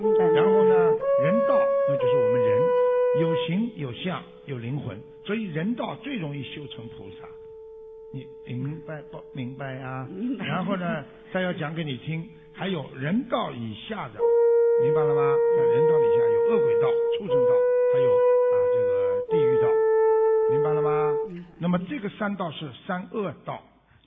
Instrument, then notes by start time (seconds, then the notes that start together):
horn
0.00 A4
1.00 C#5
1.99 B4
3.50 A4
14.19 A#4
17.27 B4
19.28 A4